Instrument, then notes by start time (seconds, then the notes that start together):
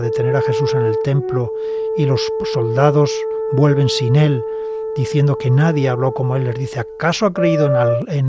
horn
0.00 A4
1.11 F#4
1.43 A4
7.34 D5